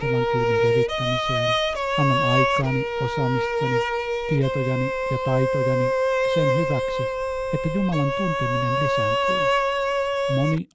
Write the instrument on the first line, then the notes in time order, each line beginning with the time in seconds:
violin
0.00 A#4
0.88 D#5
1.75 C#5
2.64 A#4
4.41 C5
7.92 C#5